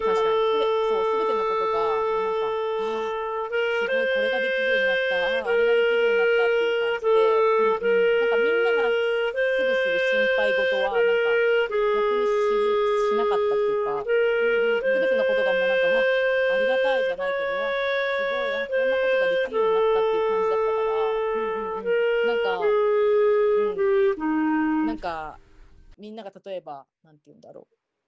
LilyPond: \new Staff \with { instrumentName = "clarinet" } { \time 4/4 \tempo 4 = 77 a'1~ | a'8 ais'8 c''2 ais'4~ | ais'4 a'4 ais'2 | c''2 ais'4 gis'4~ |
gis'2 ais'4 c''4~ | c''2 cis''2 | c''4 a'2. | ais'4 gis'4. g'8 dis'4 | }